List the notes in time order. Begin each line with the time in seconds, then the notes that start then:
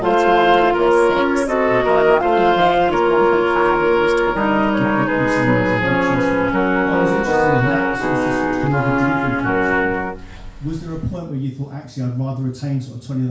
0.00 A3 F4 C5 F5
0.73 A#3 A#4 C#5
1.13 C#4
1.46 C4 F#4 A4 D#5
1.83 A#3 A#4
2.18 A3 F4 C5 F5
2.54 F3
2.90 A#3 A#4 C#5
4.35 G3 D#4 D#5
4.72 C#5
5.06 G#3 G#4 B4
5.45 F#3
5.78 F3 C#4 C#5
6.15 B4
6.52 F#3 F#4 A#4
6.90 F3
7.23 D#3 B3 B4
7.60 C#3 C#4 A#4
7.98 B2 D#4 G#4
8.69 C#3 C#4 F4
9.42 F#2 F#4 A#4